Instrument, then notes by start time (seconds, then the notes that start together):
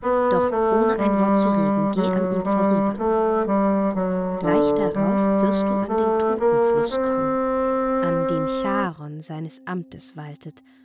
bassoon
0.02 B3
0.51 A3
0.97 G3
1.95 F#3
2.44 G3
2.98 A3
3.46 G3
3.94 F#3
4.41 D3
4.94 G3
5.87 A3
6.39 A#3
6.90 C4